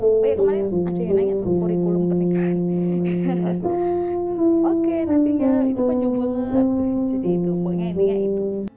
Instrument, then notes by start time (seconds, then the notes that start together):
tuba
0.00 A3
0.36 G3
0.71 F3
1.08 G3
1.45 F3
3.63 F4
4.35 E4
5.07 D4
5.39 C4
5.76 B3
6.51 C4
7.23 F3
7.95 G3